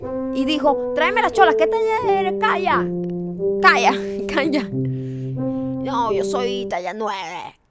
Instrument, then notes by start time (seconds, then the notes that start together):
tuba
0.02 C4
0.66 B3
1.33 A3
2.02 G3
2.71 F3
3.37 G3
4.71 C3
5.36 C4
6.08 G3